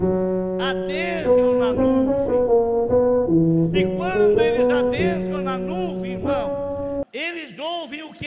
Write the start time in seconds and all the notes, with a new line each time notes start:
0.00 F#3
1.24 B3
1.77 C4
2.06 C#4
2.27 B3
2.47 A#3
2.89 B3
3.27 E3
3.73 F#3
4.13 G#3
4.35 A#3
4.55 B3
4.97 F#3
6.24 C#4